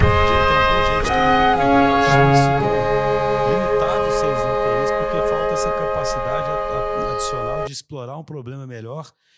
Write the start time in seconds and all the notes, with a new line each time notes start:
0.00 G#3 G#4 C5 D#5
1.03 C4 D#5 F#5
1.56 C#4 C#5 F5
2.07 C#3
2.61 G#3 C5 D#5